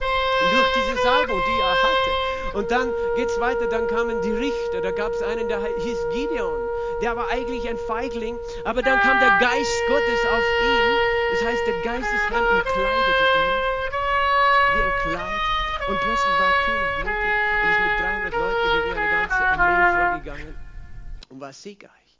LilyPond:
\new Staff \with { instrumentName = "oboe" } { \time 4/4 \tempo 4 = 95 c''4. b'8 c''2 | ais'1~ | ais'1~ | ais'2 g'4 ais'4~ |
ais'2. gis'8 ais'8 | c''2 cis''2 | dis''4 cis''2 gis'4~ | gis'4 ais'4 gis'8 fis'8 f'4 | }